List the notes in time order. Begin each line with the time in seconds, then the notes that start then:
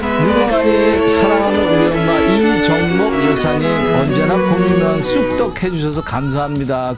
0.00 G#3 B3 B4 E5
0.27 D5
0.48 A3 E4 A4 C5
0.96 C#5
1.43 B3 D4 D5
1.69 G#4
1.92 C#4 E4 A4 E5
2.39 D4 F#5
2.88 A#3 C#4 F#4
3.12 E5
3.36 B3 D#5
3.60 G#3 G#4 E5
3.86 E3
4.05 F#3 F#4 C#5
4.30 A#3 B4
4.57 C#5
5.03 B2 D#4 B4